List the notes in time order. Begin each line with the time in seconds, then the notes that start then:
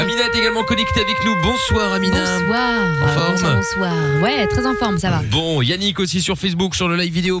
0.00 A#4
0.58 C5
1.68 A#4
3.90 G#4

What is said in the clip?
Amina est également connectée avec nous. Bonsoir Amina. Bonsoir. En Euh, forme bonsoir, bonsoir. Ouais, très en forme, ça va. Bon, Yannick aussi sur Facebook, sur le live vidéo.